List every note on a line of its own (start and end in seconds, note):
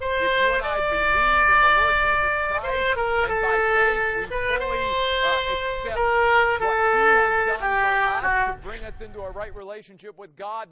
0.00 0.63 C5
0.63 2.60 D5
2.63 2.96 C5
2.96 3.28 A#4
3.28 4.26 A4
4.30 4.59 B4
4.59 5.91 C5
5.95 6.59 A#4
6.59 7.58 A4
7.59 8.22 G4
8.22 8.55 F#4